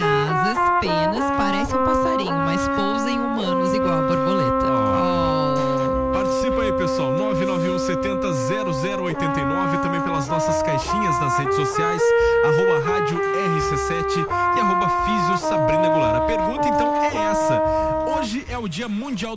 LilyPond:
\new Staff \with { instrumentName = "trombone" } { \time 4/4 \tempo 4 = 105 gis'8 fis'8 f'8 dis'8 cis'4 c'4 | cis'2 c'2~ | c'1~ | c'1 |
cis'2 dis'4 f'4 | g'8 gis'8 ais'4. gis'8 g'4~ | g'4 f'2 dis'4~ | dis'4 d'4 dis'2 | }